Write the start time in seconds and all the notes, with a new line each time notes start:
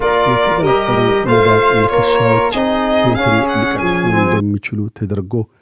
0.00 A#3 F4 A#4 D5
0.61 G3 G4 D#5
1.25 A3 F4 C5 F5
1.88 A#3 A#4 C#5
2.50 C4 D#4 G#4 D#5
3.14 C#4 F5
3.48 F#5
3.77 F3 G#5
4.11 C4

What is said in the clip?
የተጠረጠሩ የእባብ ንክሻዎች ሕይወትን ሊቀጥፉ እንደሚችሉ ተደርጎ